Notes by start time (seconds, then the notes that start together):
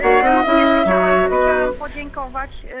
0.00 A#3 F#4 C#5 F#5
0.21 C4 D#4 D#5
0.43 C#4 E4 E5
0.85 F#3 F#4 C#5
1.28 B3 B4 D#5